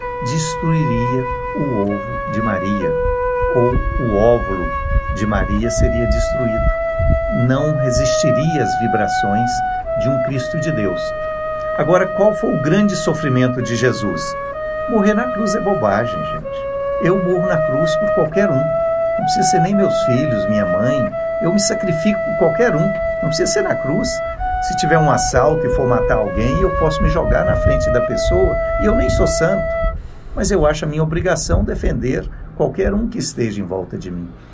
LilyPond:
\new Staff \with { instrumentName = "flute" } { \time 4/4 \tempo 4 = 64 b'2 cis''4 b'4 | cis''2 e''2 | dis''4 fis''4. e''8 dis''4~ | dis''2~ dis''8 cis''4 dis''8~ |
dis''4. cis''4 dis''4 e''8~ | e''8 fis''8 e''8 dis''4 e''4.~ | e''2 fis''4 b'4 | cis''4 dis''4 e''2 | }